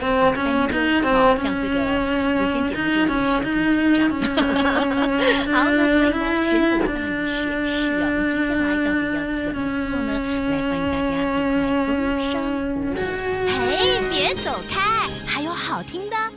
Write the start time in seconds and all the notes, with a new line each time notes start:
0.00 C4
0.35 C#4
0.72 D#4
1.03 C4
1.36 C#4
2.75 D#4
3.08 C#4
3.42 D#4
4.10 C#4
5.45 D4
6.12 E4
6.86 D4
9.54 C#4
12.96 F#4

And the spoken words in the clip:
啊担忧哈。像这个如萱姐呢，就有点神经紧张。好，那所以呢，选股大于选市哦。那接下来到底要怎么做呢？来，欢迎大家很快工商服务。嘿。别走开，还有好听的